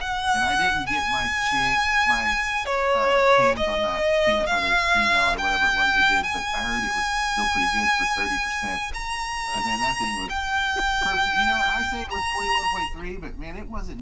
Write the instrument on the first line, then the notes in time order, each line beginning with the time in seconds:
violin
0.00 F#5
0.86 G#5
2.65 C#5
3.57 D#5
4.46 F5
5.38 G5
6.23 G#5
8.93 A#5
10.29 G5
12.10 A#5